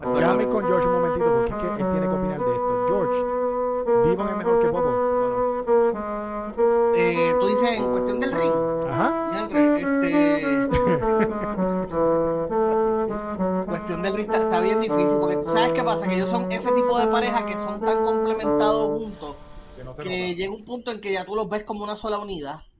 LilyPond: \new Staff \with { instrumentName = "bassoon" } { \time 4/4 \tempo 4 = 101 b,4 b4 ais8 gis8 fis4 | b2~ b8 ais8 gis8 ais8 | b4. ais8 gis4 ais4 | b4 b,4 e4 e'4 |
d'8 cis'8 d'8 cis'8 b8 a8 gis8 fis8 | e4 a4 gis8 fis8 gis4 | a4 d4 e4 fis4 | b8 a8 gis4 a4 d4 | }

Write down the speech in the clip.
Ir con George un momentito, porque es que él tiene que opinar de esto. George, ¿Devon es mejor que Bobo o no? Eh, tú dices en cuestión del ring. Ajá. Y entre, este. Está difícil. Cuestión del ring está, bien difícil porque sabes qué pasa, que ellos son ese tipo de pareja que son tan complementados juntos Que no llega un punto en que ya tú los ves como una sola unidad.